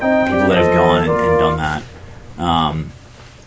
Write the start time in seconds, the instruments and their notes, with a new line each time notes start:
0.00 tuba C4, trombone D#4, horn D#5, trumpet G5
0.30 trombone G4, horn D5
0.50 tuba F3, trombone A4, horn C5, trumpet D#5
1.04 tuba A#3, trombone F4, horn A#4, trumpet D5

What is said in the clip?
people that have gone and, and done that. Um,